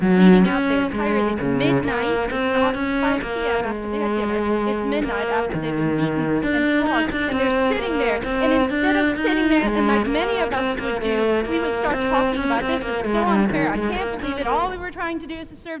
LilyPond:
\new Staff \with { instrumentName = "cello" } { \time 4/4 \tempo 4 = 131 fis4 cis'4 gis4 cis4 | ais4 c'4 cis'4 ais4 | gis2. ais4 | dis2 d'4 dis'8 d'8 |
c'4 ais4 c'4 d'4 | dis'4 gis4 ais4 c'8 ais8 | a4 ais4 c'4 cis'8 c'8 | ais8 gis8 g8 dis8 gis8 ais8 cis'8 ais8 | }